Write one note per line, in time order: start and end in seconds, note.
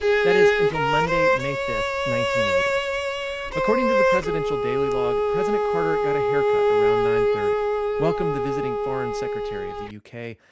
0.00 0.71 G#4
0.73 1.07 A#4
1.07 1.39 C5
1.39 3.51 C#5
3.52 4.22 C5
4.23 9.88 G#4